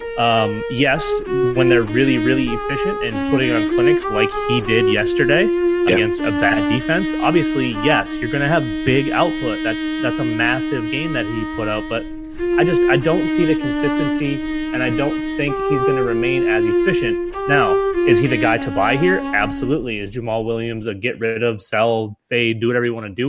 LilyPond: \new Staff \with { instrumentName = "viola" } { \time 4/4 \tempo 4 = 97 ais'4. gis'8 fis'8 f'8 dis'4 | gis'4 cis'8 dis'8 f'8 g'8 gis'8 fis'8 | f'2 d'4 dis'4~ | dis'8 d'8 dis'2.~ |
dis'1 | f'4 dis'4 d'4 dis'4~ | dis'4 g'4 f'2 | g'4 f'8 dis'8 cis'2 | }